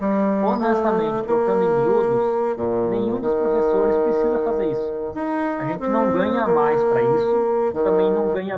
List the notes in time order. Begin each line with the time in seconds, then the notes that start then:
0.00 G3
0.58 A3
1.27 A#3
2.56 A#2
3.21 D#3
5.14 D#4
5.79 C4
6.45 A#3
7.73 D#3